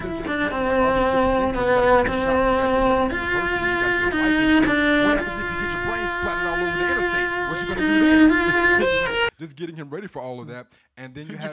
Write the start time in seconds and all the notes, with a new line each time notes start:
0.00 E4
0.27 D4
0.51 C4
1.54 B3
2.07 C4
3.10 F4
4.11 D#4
4.66 D4
5.18 F4
7.78 D#4
8.29 F4
8.81 C5
9.06 A#4